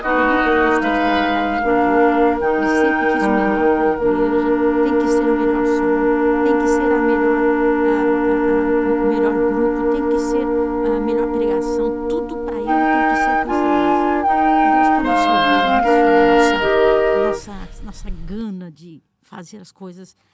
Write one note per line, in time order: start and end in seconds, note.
0.00 0.42 B3
0.00 1.62 D#4
0.00 0.82 F#4
0.00 0.79 D#5
0.44 0.81 A#3
0.80 1.60 G#3
0.80 1.61 B4
0.80 2.37 F5
1.61 2.40 A#3
1.61 2.41 D4
1.61 15.03 A#4
2.40 3.19 D#3
2.40 3.99 D#4
2.40 3.98 G5
3.19 3.58 G3
3.58 3.97 D#3
3.98 12.66 A#3
3.98 12.63 D4
3.98 12.65 F5
12.63 13.42 D#4
12.63 13.47 D#4
12.63 13.44 G5
13.46 14.26 D4
13.46 14.25 F4
13.46 14.22 G#5
14.22 15.41 D#4
14.22 15.03 D#4
14.22 15.01 G5
15.03 15.82 G#3
15.03 15.82 C5
15.03 16.58 F5
15.41 15.61 D4
15.62 15.82 C4
15.83 16.60 A#3
15.83 16.60 D4
15.83 17.41 A#4
16.58 17.39 D#3
16.58 17.39 G4
16.58 17.37 D#5